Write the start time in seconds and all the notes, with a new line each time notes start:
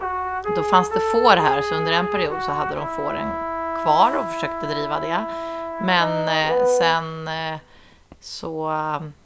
0.00 F#4
0.44 G#4
0.90 A4
1.37 G#4
2.30 F#4
2.77 E4
5.98 D#4
6.47 B3